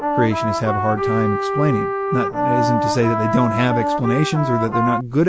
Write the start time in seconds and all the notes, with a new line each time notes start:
0.00 D4
0.29 E4
0.65 F#4
0.97 G4
2.32 D4
3.01 E4
3.68 D4
4.03 G4
4.35 E4
4.72 F4